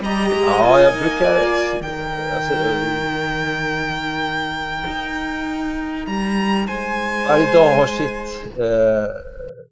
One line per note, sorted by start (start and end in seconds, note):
0.00 0.30 G3
0.00 0.63 G4
0.00 1.23 D#5
0.00 0.62 A#5
0.33 0.63 G#3
0.62 1.80 A#3
0.62 0.90 F4
0.62 1.81 G#5
0.90 1.20 D#4
1.23 1.82 F4
1.23 1.83 D5
1.80 4.83 D#3
1.80 8.49 D#4
1.80 6.66 A#4
1.80 6.06 G5
4.87 6.07 D#4
6.06 6.67 G3
6.06 6.67 A#5
6.66 8.50 G#3
6.66 8.48 C5
6.66 8.48 G#5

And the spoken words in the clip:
Ja, jag brukar... Alltså, varje dag har sitt, eh,